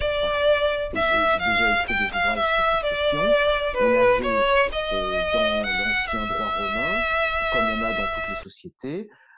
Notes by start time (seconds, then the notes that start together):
0.00 D5
0.95 E5
1.39 F5
1.87 G5
2.12 F5
2.36 E5
2.82 D5
3.74 B4
4.23 C#5
4.72 D#5
5.63 F#5
6.06 E5